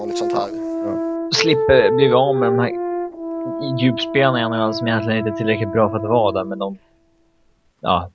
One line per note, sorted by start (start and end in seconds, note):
0.00 0.45 F4
0.46 1.34 E4
1.34 2.23 A4
2.23 2.66 G4
2.66 3.11 F4
3.12 6.70 E4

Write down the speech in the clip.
och lite sånt här. Ja. Slipper bli av med de här djupspelarna som egentligen inte är tillräckligt bra för att vara där, men de ja,